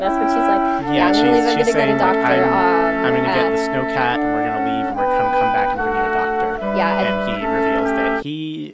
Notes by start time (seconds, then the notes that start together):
0.00 C#4 E4 G5
0.81 D4 A4 F#5
1.65 A3 C#4 E5
4.10 D4 F#5
4.51 C#4
4.95 B3 B4 G5
5.75 A3 F#4 F#5
6.57 G3 B4 E5
7.39 A3 C#4 A4
7.83 G4